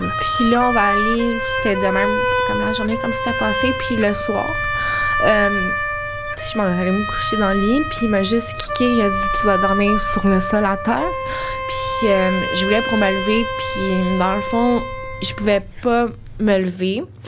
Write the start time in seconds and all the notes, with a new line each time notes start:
0.00 D#5
0.59 D5
1.17 C5
1.73 B4
2.90 C5
4.06 D5
6.37 D#5
8.67 D5
10.98 C5